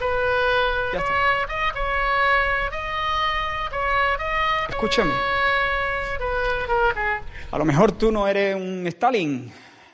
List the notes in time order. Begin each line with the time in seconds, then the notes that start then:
0.00 B4
0.97 C#5
1.48 D#5
1.75 C#5
2.71 D#5
3.71 C#5
4.18 D#5
4.71 C#5
6.19 B4
6.68 A#4
6.95 G#4